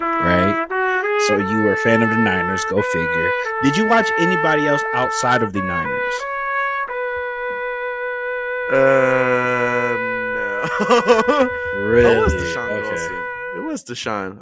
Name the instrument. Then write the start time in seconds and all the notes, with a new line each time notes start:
trumpet
0.00 E4
0.70 F#4
1.03 G#4
1.38 A4
2.76 B4
3.45 A4
5.54 C#5
5.84 B4
6.19 C#5
6.88 B4